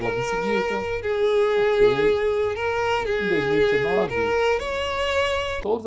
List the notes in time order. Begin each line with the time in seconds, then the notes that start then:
0.00 A#4
1.01 G#4
2.55 A#4
3.05 G#4
4.09 A#4
4.59 C#5